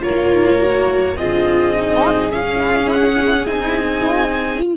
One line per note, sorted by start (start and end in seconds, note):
0.00 1.15 A#3
0.00 0.58 F4
0.00 1.17 A#4
0.00 1.17 C#5
0.58 1.15 F#4
1.15 2.30 C4
1.15 1.75 F4
1.15 4.62 G#4
1.15 2.31 D#5
1.75 2.31 D#4
2.31 3.45 C#4
2.31 3.47 C#4
2.31 2.89 F5
2.92 3.46 F#5
3.45 4.62 C4
3.45 4.60 D#4
3.45 4.61 G#5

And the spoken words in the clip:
crê nisso. Obras sociais, obras devocionais, estou em